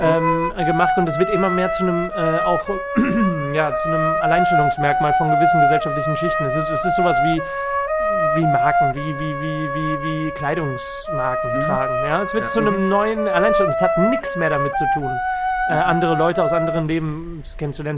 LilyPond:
\new Staff \with { instrumentName = "flute" } { \time 4/4 \tempo 4 = 114 b'4 fis''4 e''2 | dis''4 cis''2 dis''4 | f''4 fis''4 f''4 dis''4~ | dis''4 f''4 cis''4 dis''4 |
f''4 cis''2.~ | cis''4 dis''2 cis''4~ | cis''4 d''4 e''4 cis''4 | g''8 fis''2~ fis''8 e''4 | }